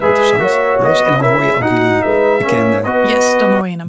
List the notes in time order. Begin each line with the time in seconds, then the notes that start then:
0.00 G#3 G#4 B4 E5
0.39 A#3 F#4 C#5
0.83 B3 D#5
1.02 B4
1.18 C#4 E4 A#4 E5
1.40 G#4
1.61 D#4 F#4 F#5
2.02 G#3 B4 E5
2.41 A#3 C#4 C#5
2.83 B3 F#4 B4 D#5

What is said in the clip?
interessant. Nice. En dan hoor je ook jullie bekende Yes, dan hoor je hem.